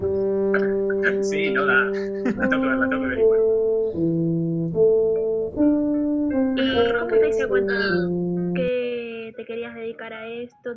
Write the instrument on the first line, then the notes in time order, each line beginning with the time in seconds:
tuba
0.00 G3
2.38 C4
3.14 A3
3.93 E3
4.73 A3
5.56 D4
6.32 C4
6.73 A#3
7.09 A3
7.49 G3
7.88 F3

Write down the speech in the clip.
Sí, no da. La tengo que ver, la tengo que ver igual. ¿Y cómo Roque, te diste cuenta Eh, que te querías dedicar a esto?